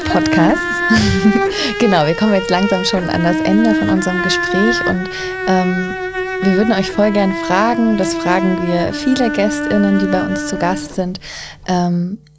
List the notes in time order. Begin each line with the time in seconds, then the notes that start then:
0.00 D#4
0.52 F4
0.99 G4
1.49 G#4
1.98 A#4
3.00 D#4
3.96 F4
4.93 F#4
6.91 E4
8.89 D4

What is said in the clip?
Podcasts. genau, wir kommen jetzt langsam schon an das Ende von unserem Gespräch und ähm, wir würden euch voll gern fragen, das fragen wir viele GästInnen, die bei uns zu Gast sind, ähm,